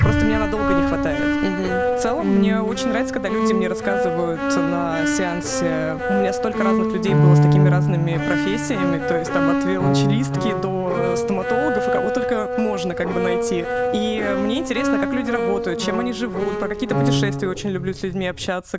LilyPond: \new Staff \with { instrumentName = "double bass" } { \time 4/4 \tempo 4 = 110 d'4 cis'4 d'4 b4 | g4 c'4 a4 b4 | cis'4 d'4 c'4 b4 | a4 d2 d'4 |
cis'8 b8 cis'4 cis4 fis4 | ais4 b2. | ais4 b4 c'4 cis'4 | ais4 fis4 gis4 cis4 | }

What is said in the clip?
Просто меня надолго не хватает. Mm-hmm. В целом, мне очень нравится, когда люди мне рассказывают на сеансе. У меня столько разных людей было с такими разными профессиями, то есть там от виолончелистки до стоматологов, и кого только можно как бы найти. И мне интересно, как люди работают, чем они живут, про какие-то путешествия очень люблю с людьми общаться.